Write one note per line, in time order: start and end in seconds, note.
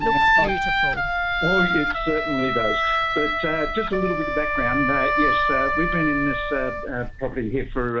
0.00 0.47 A5
0.47 0.96 G5
0.96 1.94 F5
1.94 3.90 E5
3.91 6.86 D5